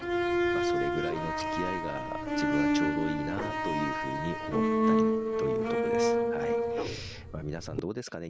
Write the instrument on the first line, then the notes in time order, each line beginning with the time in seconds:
double bass
0.00 F4
1.12 D#4
2.25 D4
3.40 D#4
4.51 A3
5.64 A#3